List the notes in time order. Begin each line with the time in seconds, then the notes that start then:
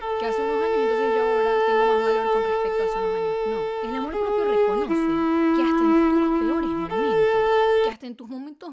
0.00 A4
4.12 G#4
4.88 E4
6.89 A4